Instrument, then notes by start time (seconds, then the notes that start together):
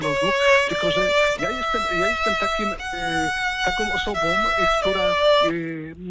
violin
0.01 C#5
0.69 D5
1.38 E5
2.79 F#5
4.14 E5
4.82 D5